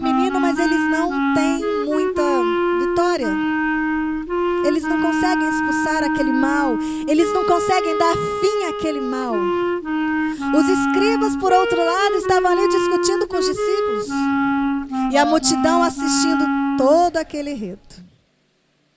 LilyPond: \new Staff \with { instrumentName = "clarinet" } { \time 4/4 \tempo 4 = 113 c'8 cis'8 dis'4 cis'4 gis'8 fis'8 | f'2 dis'2 | f'4 dis'2.~ | dis'4. gis'2~ gis'8~ |
gis'4. f'4 dis'4 cis'8~ | cis'4. ais'4 gis'8 fis'8 f'8~ | f'4 fis'8 gis'4 cis'4. | c'8 ais8 c'4 cis'2 | }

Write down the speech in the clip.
menino, mas eles não têm muita vitória. Eles não conseguem expulsar aquele mal, eles não conseguem dar fim àquele mal. Os escribas, por outro lado, estavam ali discutindo com os discípulos. E a multidão assistindo todo aquele rito.